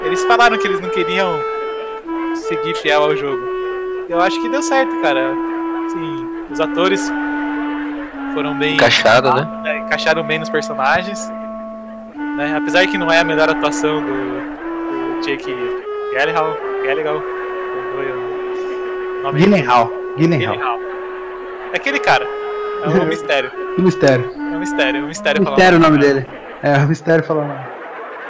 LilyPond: \new Staff \with { instrumentName = "clarinet" } { \time 4/4 \tempo 4 = 74 fis'8 g'8 a'4. e'8 a'8 g'8 | fis'4 e'2. | d'2 cis'4 a4~ | a2. d'4~ |
d'2 e'4 fis'8 gis'8 | a'8 g'8 fis'2.~ | fis'2. gis'4~ | gis'4 fis'4 d'4 gis4 | }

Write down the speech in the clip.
Eles falaram que eles não queriam seguir fiel ao jogo. Eu acho que deu certo, cara. Assim, os atores foram bem Encaixado, né? né, encaixaram bem nos personagens. Né? Apesar que não é a melhor atuação do, do Jake Gyllenhaal. Gyllenhaal. Perdoe o nome Gyllenhaal. Gyllenhaal. Gyllenhaal. É aquele cara. É um mistério. Um mistério. É um mistério. É um mistério. falar Mistério o nome nome. dele. É, o mistério falou o nome.